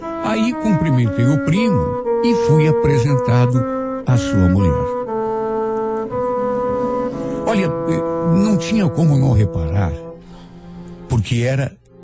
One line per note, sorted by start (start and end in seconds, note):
0.00 0.49 E4
0.49 1.00 D#4
1.03 1.53 C#4
1.53 2.03 B3
2.03 3.05 A#3
3.05 3.52 B3
3.52 4.03 C4
4.07 4.56 C#4
4.56 5.05 B3
5.05 6.06 A3
6.09 7.10 B3
7.11 10.16 E3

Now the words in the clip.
Aí cumprimentei o primo e fui apresentado a sua mulher. Olha, eh, não tinha como não reparar, porque era,